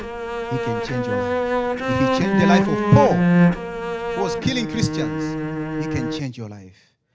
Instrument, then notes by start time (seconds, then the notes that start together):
cello
0.00 A#3
0.89 B3
1.79 C4
2.21 G3
2.65 G#3
3.09 F3
3.53 A#3
4.44 D#3